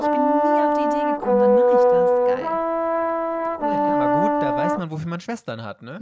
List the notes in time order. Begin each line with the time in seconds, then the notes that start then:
0.00 D4
1.25 B3
2.40 E4
3.59 D4